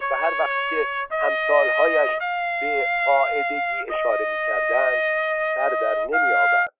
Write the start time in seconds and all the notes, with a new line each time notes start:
0.00 C#5
1.10 D#5
2.20 F5
3.88 D#5
6.11 F5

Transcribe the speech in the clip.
و هر وقت که همسالهایش به قاعدگی اشاره می کردند سر در نمی آورد